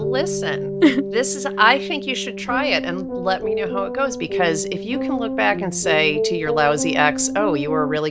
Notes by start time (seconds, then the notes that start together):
0.00 G3
2.48 C4
3.08 B3
3.40 A3
3.69 B3
4.28 G3
4.91 C4
5.51 F3
5.83 G3
6.13 A3
6.45 A#3
6.76 C4
7.36 D4
7.66 C4